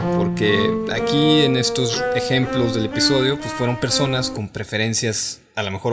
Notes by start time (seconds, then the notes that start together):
0.00 F3
0.47 A3
0.96 A#3
1.94 B3
2.45 C4
2.91 D4
3.39 D#4
3.88 C4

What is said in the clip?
Porque aquí en estos ejemplos del episodio, pues fueron personas con preferencias a lo mejor